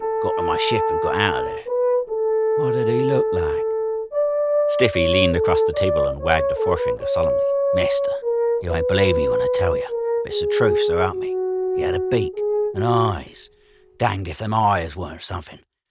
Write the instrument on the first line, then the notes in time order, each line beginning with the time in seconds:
horn
0.00 A4
1.66 B4
2.07 A4
4.11 D5
4.93 C#5
5.33 A4
5.73 D5
6.19 C#5
6.56 A4
6.75 B4
6.99 C#5
8.22 A#4
8.67 B4
9.89 A#4
10.27 G#4
11.10 F#4
12.33 G#4
12.73 F#4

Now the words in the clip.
got to my ship, and got out of there. What did he look like? Stiffy leaned across the table and wagged a forefinger solemnly. Mister, you ain't believe me when I tell you, but it's the truth, so help me. He had a beak and eyes. Danged if them eyes weren't something.